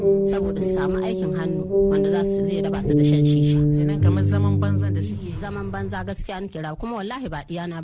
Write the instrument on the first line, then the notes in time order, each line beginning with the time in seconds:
tuba
0.00 G3
0.58 F#3
1.69 G3
2.86 D3
3.99 G2